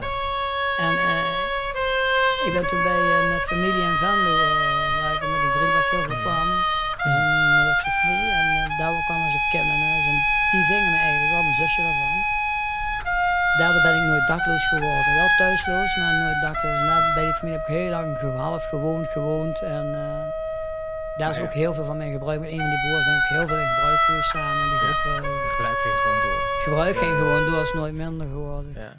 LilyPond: \new Staff \with { instrumentName = "oboe" } { \time 4/4 \tempo 4 = 69 cis''2 c''4 cis''4 | dis''2 cis''4 dis''4 | f''4 g''4 gis''2~ | gis''2. f''4~ |
f''8 fis''8 gis''4 fis''4 e''4 | dis''1~ | dis''2 fis''4 e''4 | dis''4 cis''2 b'4 | }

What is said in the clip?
Ja. En ik ben toen bij een eh, familie in Venlo, eh, waar ik met een vriend waar ik heel veel Mhm. kwam. Dat is een Molukse familie. En eh, daar kwam als een kind in huis. En die vingen me eigenlijk op, een zusje daarvan. Daardoor ben ik nooit dakloos geworden. Wel thuisloos, maar nooit dakloos. En daar, bij die familie heb ik heel lang half gewoond, gewoond. En daar is Ah, ja. ook heel veel van mijn gebruik. Met een van die broers ben ik ook heel veel in gebruik geweest samen. Die Ja. groep, eh, Het gebruik ging gewoon door. gebruik Ja, ging ja. gewoon door, is nooit minder geworden.